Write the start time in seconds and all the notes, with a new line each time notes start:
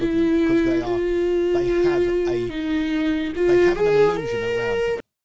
0.00 E4
0.85 F4
2.49 D#4
3.35 F4
3.75 G#4
4.16 A#4